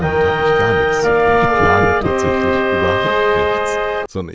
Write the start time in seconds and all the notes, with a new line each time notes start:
0.00 D#3 A#4 D#5 G5
1.02 A#3 D5 F5
1.52 G#4
2.01 C4 G4 C5 D#5
3.04 G#3 G#4